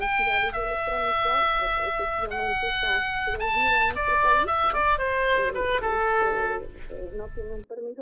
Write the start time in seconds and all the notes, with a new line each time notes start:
0.00 G5
0.52 E5
2.30 F#5
3.39 A5
3.95 D5
4.46 E5
4.73 D5
4.98 C5
5.54 B4
5.81 A4